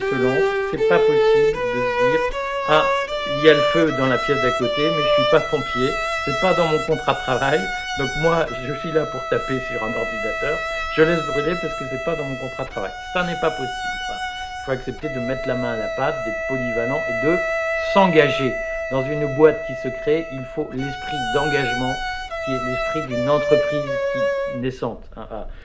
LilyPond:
\new Staff \with { instrumentName = "violin" } { \time 4/4 \tempo 4 = 78 g'4 a'4 b'4 cis''4 | d''4 e''4 d''4 e''4~ | e''4 fis''2 e''4~ | e''1~ |
e''8 fis''2. e''8~ | e''1~ | e''2. fis''4~ | fis''4 e''4 d''4 cis''4 | }